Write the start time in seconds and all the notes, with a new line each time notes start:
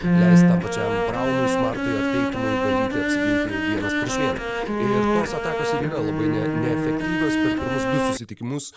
0.03 F3
0.62 A#3
1.14 C4
1.75 C#4
2.32 C4
2.90 D4
3.49 D#4
3.80 D4
4.07 C4
4.37 A#3
4.66 G#3
5.25 A#3
5.84 D#3
7.00 D#4
7.57 C4